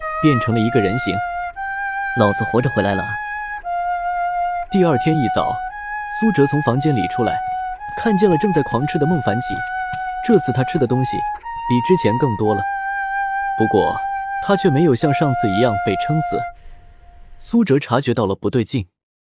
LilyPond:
\new Staff \with { instrumentName = "flute" } { \time 4/4 \tempo 4 = 116 dis''4 f''2 g''4~ | g''4 gis''2 f''4~ | f''4 fis''2 gis''4~ | gis''4 fis''2 gis''4~ |
gis''4 fis''2.~ | fis''4 gis''4 ais''2 | g''1~ | g''4 f''2. | }